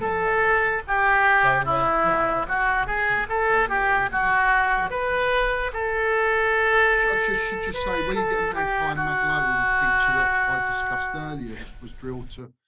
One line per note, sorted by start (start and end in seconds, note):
0.00 0.81 A4
0.87 1.65 G4
1.65 2.46 E4
2.48 2.86 F#4
2.86 3.27 G#4
3.29 3.69 A4
3.69 4.09 G4
4.11 4.90 F#4
4.90 5.71 B4
5.72 7.74 A4
7.74 8.14 B4
8.14 8.54 A4
8.54 8.94 G4
8.96 11.39 F#4